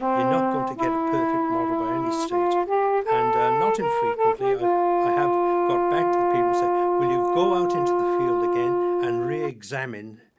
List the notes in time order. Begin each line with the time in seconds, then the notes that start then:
0.00 C4
0.76 E4
2.28 F4
2.65 G4
3.04 A4
3.78 A#4
4.16 A4
4.38 G4
4.56 F4